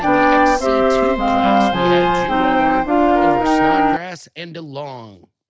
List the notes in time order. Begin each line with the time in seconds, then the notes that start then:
0.00 B3 D4 D5 G5
0.59 C4 G4 C5 E5
1.16 G#3 C4 F5
1.42 G3
1.72 F3 F4 G#5
2.26 C4 D#4 G5
2.85 D4 F4 F5
3.15 A#4
3.38 D#4 G5
3.70 D4